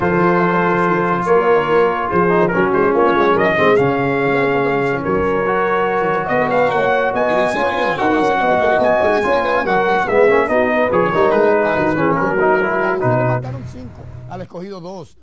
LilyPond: <<
  \new Staff \with { instrumentName = "trumpet" } { \time 4/4 \tempo 4 = 143 c''2. cis''4~ | cis''4 c''4 ais'8 c''8 cis''4 | dis''4 f''2. | cis''2. dis''8 f''8 |
fis''4 gis''2 fis''4~ | fis''4 gis''2 fis''4 | e''4 dis''4 cis''4 b'4~ | b'4 ais'2 b'4 | }
  \new Staff \with { instrumentName = "horn" } { \time 4/4 a'2. ais'4~ | ais'4 gis'4 fis'4 f'4 | ais'8 gis'2.~ gis'8 | ais'2. b'4 |
cis''4 dis''4 cis''8 b'8 ais'4 | dis''2 cis''8 b'8 ais'4 | gis'4 fis'8 b'4 ais'4 gis'8 | fis'8 gis'8 fis'2. | }
  \new Staff \with { instrumentName = "trombone" } { \time 4/4 f'1~ | f'4. dis'8 cis'2~ | cis'8 c'8 cis'2.~ | cis'4 fis'2.~ |
fis'2 f'4 fis'4~ | fis'2 f'4 fis'4 | b8 cis'8 dis'4 gis'8 dis'4.~ | dis'8 cis'4 dis'8 e'4 dis'4 | }
  \new Staff \with { instrumentName = "tuba" } { \time 4/4 f2. ais4~ | ais4 f4 fis8 gis8 ais8 gis8 | fis8 gis8 cis2. | fis2. b4 |
ais4 b4 cis'4 dis'8 cis'8 | b8 ais8 b8 gis8 cis'4 fis4 | gis8 ais8 b4 f8 g8 gis4 | dis8 e8 fis2 b,4 | }
>>